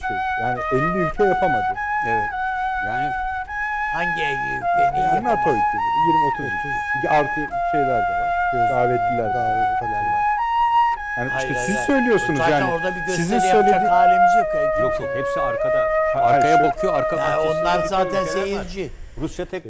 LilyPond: \new Staff \with { instrumentName = "flute" } { \time 4/4 \tempo 4 = 104 fis''4 dis''4 fis''4 gis''4 | fis''2 gis''2 | f''8 fis''8 gis''4 ais''4 gis''4~ | gis''4 f''2. |
fis''4 gis''4 ais''4 gis''4~ | gis''2. fis''4 | f''4 dis''4 cis''4 dis''4 | f''4 dis''2 cis''4 | }